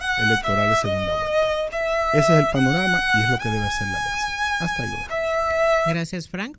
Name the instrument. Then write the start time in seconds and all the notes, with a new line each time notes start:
violin
0.00 F#5
0.43 E5
0.83 D#5
1.72 E5
2.54 F#5
3.39 G#5
5.10 E5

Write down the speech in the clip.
electoral de segunda vuelta. Ese es el panorama y es lo que debe hacer la alianza. Hasta ahí lo dejamos. Gracias, Frank.